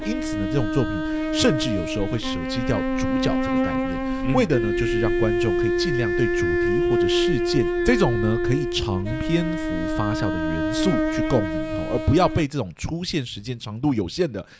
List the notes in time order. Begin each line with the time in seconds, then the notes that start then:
0.00 D#4
2.21 C4
4.51 F4
9.04 D#4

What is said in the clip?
因此呢，这种作品甚至有时候会舍弃掉主角这个概念，为的呢，就是让观众可以尽量对主题或者事件这种呢可以长篇幅发酵的元素。速去共鸣哈，而不要被这种出现时间长度有限的